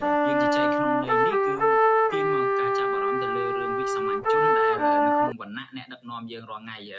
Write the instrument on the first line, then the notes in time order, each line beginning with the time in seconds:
trombone
0.00 D4
1.08 A4
1.31 G4
1.60 A4
2.10 G4
4.24 A4
4.78 D4